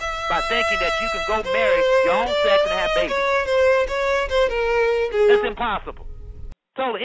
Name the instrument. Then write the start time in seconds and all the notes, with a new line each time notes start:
violin
0.00 E5
1.44 C5
2.26 D5
2.65 D#5
3.08 C#5
3.46 C5
3.87 C#5
4.29 C5
4.49 A#4
5.12 G#4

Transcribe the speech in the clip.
by thinking that you can go marry your own sex and have babies. That's impossible. Totally,